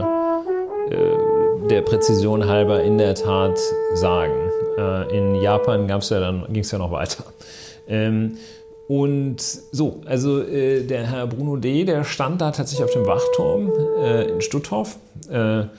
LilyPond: \new Staff \with { instrumentName = "horn" } { \time 4/4 \tempo 4 = 132 e'4 fis'8 gis'8 a'4. gis'8 | a'4 gis'2 a'4~ | a'2. b'4~ | b'4 a'2.~ |
a'1~ | a'1~ | a'1 | b'2 a'2 | }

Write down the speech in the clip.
äh, der Präzision halber in der Tat sagen. Äh, in Japan ja dann, ging es ja noch weiter. Ähm, und so, also äh, der Herr Bruno D., der stand da tatsächlich auf dem Wachturm äh, in Stutthof.